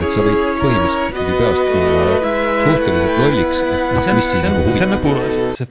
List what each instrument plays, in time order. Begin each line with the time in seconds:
0.00 cello C#4, viola E4, violin G#4 C#5
0.58 violin A#4
1.11 cello B3, viola F#4, violin B4 D#5
1.67 cello A3
2.20 cello G#3, viola E4, violin E5
2.77 cello A3, violin F#5
3.07 violin G5
3.33 cello B3, violin F#5
4.45 cello B2, viola D#4
5.03 violin A4